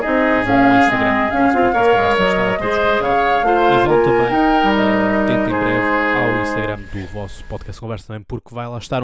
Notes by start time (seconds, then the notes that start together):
0.00 C4 D#4 G#4 D#5
0.43 C#4 F5
0.86 G#3 C4 D#5
1.30 C#4 F5
1.53 C4 F4
1.73 A#3 A#4 C#5
1.96 G#3
2.17 F#3 D#5
2.58 G#3 G#4 C5
2.99 C#3 C#5 F5
3.42 A3 F4 C5
3.88 A#3 A#4 G#5
4.27 D#4 G5
4.63 G3
4.75 D#5
5.49 G#3 G#4 C5